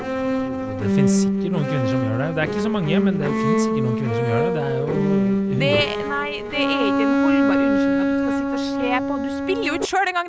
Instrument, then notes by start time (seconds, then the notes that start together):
double bass
0.00 C4
0.80 G3
1.60 C4
2.45 G#3
2.84 G3
3.26 A3
4.06 A#3
4.90 G3
5.75 G#3
6.52 C#4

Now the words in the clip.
Jo, det finnes sikkert noen kvinner som gjør det. Det er ikke så mange, men det finnes sikkert noen kvinner som gjør det. Det er jo Det, nei, det er ikke en holdbar unnskyldning at du skal sitte og se på. Du spiller jo ikke sjøl engang!